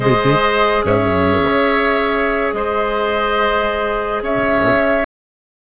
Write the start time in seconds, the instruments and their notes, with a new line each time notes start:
0.00 bassoon G#3, clarinet G#4, oboe C5, flute D#5
0.83 bassoon C#4, oboe C#5, flute E5
2.52 bassoon G#3, oboe C5, flute D#5
4.21 bassoon C#4, oboe C#5, flute E5